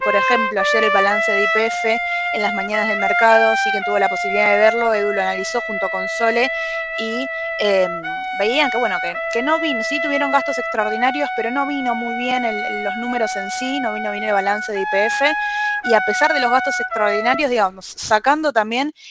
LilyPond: \new Staff \with { instrumentName = "trumpet" } { \time 4/4 \tempo 4 = 110 c''4 d''4 e''4 f''4~ | f''4 e''8 f''8 g''4 f''4~ | f''4 e''2.~ | e''2~ e''8. fis''4~ fis''16~ |
fis''8. e''2. fis''16~ | fis''1~ | fis''2. gis''4~ | gis''4 fis''2 e''4 | }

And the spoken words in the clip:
por ejemplo, ayer el balance de IPF en las mañanas del mercado, sí que tuvo la posibilidad de verlo, Edu lo analizó junto con Sole y em, veían que, bueno, que, no vino, sí tuvieron gastos extraordinarios, pero no vino muy bien los números en sí, no vino bien el balance de IPF y a pesar de los gastos extraordinarios, digamos, sacando también